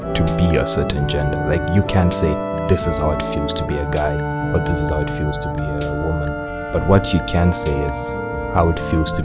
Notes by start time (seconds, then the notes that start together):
0.00 E3 C#4 G4 E5
0.91 D3 D4 F#4 F#5
1.84 G3 B4 E5
2.77 A3 C#4 A4
3.68 D3 D4 F#5
5.56 F5
6.44 D4
7.38 A#3 A#4
8.76 A3 C5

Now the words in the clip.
to be a certain gender. Like you can't say this is how it feels to be a guy or this is how it feels to be a woman. But what you can say is how it feels to